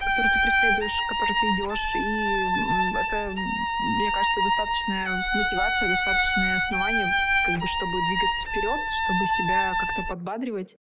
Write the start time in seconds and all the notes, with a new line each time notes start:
0.00 G5
0.80 A#5
1.69 A5
3.36 A#5
5.05 F#5
6.71 G5
7.60 A#5
8.45 A5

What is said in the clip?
которую ты преследуешь, к которой ты идешь. И это, мне кажется, достаточная мотивация, достаточное основание как бы, чтобы двигаться вперед, чтобы себя как-то подбадривать.